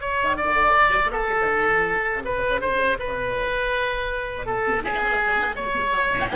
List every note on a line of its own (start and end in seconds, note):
0.00 0.37 C#5
0.37 1.11 D5
1.11 2.23 A4
2.25 2.60 B4
2.60 2.97 C5
2.99 4.45 B4
4.45 4.82 A4
4.84 5.55 G#4
5.55 6.29 C#5